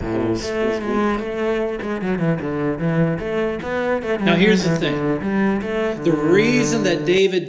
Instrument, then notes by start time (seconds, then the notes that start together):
cello
0.01 A2
0.42 A3
0.81 G#3
1.19 A3
1.81 G#3
2.01 F#3
2.19 E3
2.40 D3
2.78 E3
3.19 A3
3.62 B3
4.02 A3
4.19 G3
4.40 F#3
4.63 E3
4.80 D3
5.21 G3
5.61 A3
5.96 D3